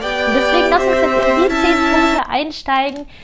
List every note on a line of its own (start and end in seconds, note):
0.00 0.74 B3
0.00 1.47 G4
0.00 0.72 D5
0.00 0.74 G5
0.76 1.47 C4
0.76 1.49 C5
0.76 1.49 E5
1.47 2.19 C#4
1.47 2.19 E4
1.47 2.19 E5
1.47 2.19 A5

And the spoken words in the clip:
Und deswegen lass uns jetzt in die zehn Punkte einsteigen,